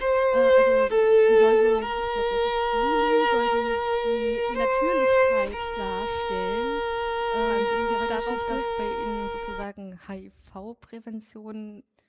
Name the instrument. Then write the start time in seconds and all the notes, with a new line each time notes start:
violin
0.00 C5
0.89 A4
1.81 A#4
4.54 C5
5.52 A#4